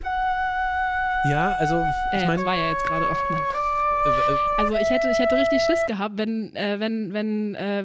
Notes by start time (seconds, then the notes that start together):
0.03 F#5
2.36 C#5
3.53 D5
4.71 E5